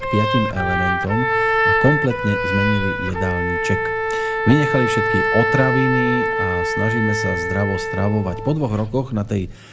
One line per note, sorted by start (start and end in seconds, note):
0.00 0.52 C5
0.55 1.07 G4
1.08 2.08 A4
2.08 3.12 B4
3.13 8.56 A4